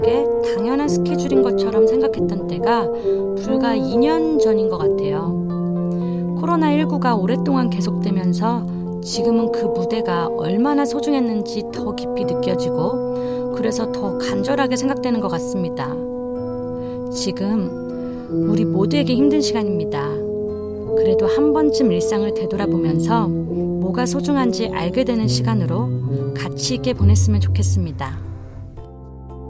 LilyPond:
\new Staff \with { instrumentName = "tuba" } { \time 4/4 \tempo 4 = 69 ais4 f8 g8 a8 f8 ais8 g8 | c'8 ais8 a8 g8 f2~ | f2~ f8 ais4.~ | ais4. b2~ b8~ |
b1~ | b4 e4 gis2 | a2 e4 f4 | fis4 b,4 cis4 fis,4 | }